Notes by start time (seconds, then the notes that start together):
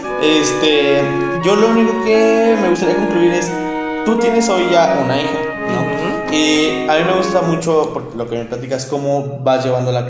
0.00 F#4 D5 G#5
0.07 B3
0.70 C#4 F4 C#5
1.40 F#4 A#5
2.09 C#4 E4 G#5
2.42 D#4 B4
2.77 D4 F4 A#4
3.46 D#4 F#5
4.15 A#3 C#4 F5
4.52 G#3
4.84 F#3 D#5
5.20 D#3
5.53 G#3 G#4
6.21 G#2 C4
6.61 F#4
6.91 C#3 G#3 F4 C#5